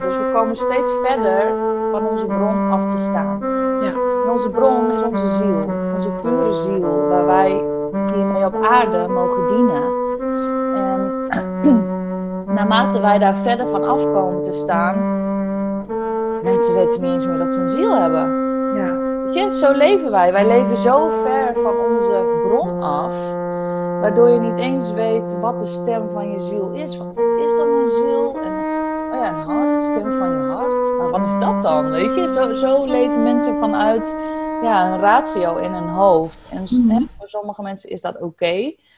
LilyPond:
\new Staff \with { instrumentName = "bassoon" } { \time 4/4 \tempo 4 = 53 c'8 b8 a4 g4 c'8 b8 | a8 g8 fis8 e8 d4 g8 a8 | b4 c'4 fis4 g4 | d4 g4 a8 ais8 c'4~ |
c'2 g8 a8 ais4 | f1 | ais4 dis'4 d'8 c'8 b8 g8 | c'4 d'4 dis'2 | }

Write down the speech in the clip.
Dus we komen steeds verder van onze bron af te staan. Ja, En onze bron is onze ziel, onze pure ziel, waar wij hiermee op aarde mogen dienen. En naarmate wij daar verder van afkomen te staan, mensen weten niet eens meer dat ze een ziel hebben. Ja. Zo leven wij. Wij leven zo ver van onze bron af, waardoor je niet eens weet wat de stem van je ziel is. Wat, wat is dan een ziel? En oh ja, een hart, stem van je hart. Maar wat is dat dan? Weet je, zo, zo leven mensen vanuit ja, een ratio in hun hoofd. En Mhm. hè, voor sommige mensen is dat oké.